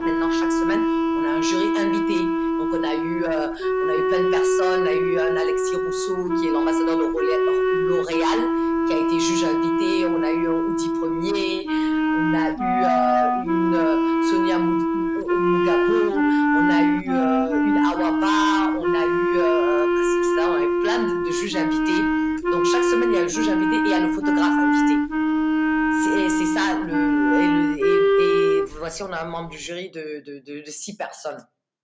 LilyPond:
\new Staff \with { instrumentName = "clarinet" } { \time 4/4 \tempo 4 = 67 e'1 | fis'2. e'4 | fis'4 e'2.~ | e'4 dis'4 b4 e'4~ |
e'4 f'4 d'4 c'8 d'8 | dis'4 f'2. | dis'4 f'4 dis'4 d'4 | dis'2 d'4 g'4 | }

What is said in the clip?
Maintenant, chaque semaine, on a un jury invité. Donc, on a eu, on a eu plein de personnes. On a eu un Alexis Rousseau qui est l'ambassadeur de L'Oréal qui a été juge invité. On a eu un Oudi Premier. On a eu euh, une euh, Sonia Mugabo, on a eu euh, une Awaba, on a eu, bah, ça, on a plein de, juges invités. Donc chaque semaine, il y a le juge invité et il y a le photographe invité. C'est ça, et, voici, on a un membre du jury de, six personnes.